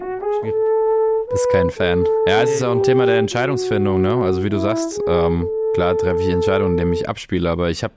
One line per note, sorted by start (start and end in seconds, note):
0.00 0.21 F#4
0.21 0.43 G#4
0.43 1.27 A4
1.27 1.71 B4
1.76 2.62 A4
2.62 3.28 G4
3.31 4.48 F#4
4.48 4.91 E4
4.91 5.35 G#4
5.38 7.09 A4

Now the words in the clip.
Schwierig. Bist kein Fan. Ja, nee, es ist auch ein Thema der Entscheidungsfindung, ne? Also wie du sagst, ähm, Klar treffe ich Entscheidungen, indem ich abspiele, aber ich habe